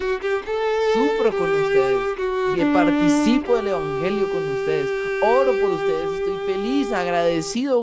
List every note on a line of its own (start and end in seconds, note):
0.00 0.21 F#4
0.21 0.42 G4
0.46 1.30 A4
1.30 2.17 G4
2.17 2.58 F#4
2.58 3.44 D4
3.45 7.55 G4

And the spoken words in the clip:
Sufro con ustedes participo del Evangelio con ustedes, oro por ustedes, estoy feliz, agradecido